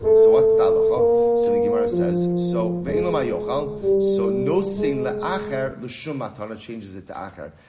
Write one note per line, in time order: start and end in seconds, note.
0.03 0.96 A3
0.96 1.91 A#3
1.91 2.86 F3
2.87 3.81 G#3
3.81 4.76 G3
4.76 5.71 G#3